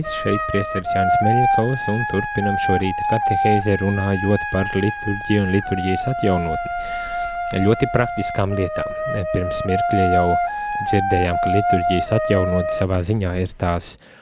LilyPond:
\new Staff \with { instrumentName = "flute" } { \time 4/4 \tempo 4 = 149 dis''2 f''4 g''4 | gis''2 g''4 gis''4 | g''4 gis''2.~ | gis''2 fis''4 f''4~ |
f''1~ | f''4 dis''2. | f''2 gis''4 g''4 | f''2 dis''2 | }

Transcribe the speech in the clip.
Es šeit priesteris Jānis Meļņakovs un turpinam šo rīta katehēzi runājot par liturģiju un liturģijas atjaunotni. Ļoti praktiskām lietām. Pirms mirkļa jau dzirdējām, ka liturģijas atjaunot savā ziņā ir tās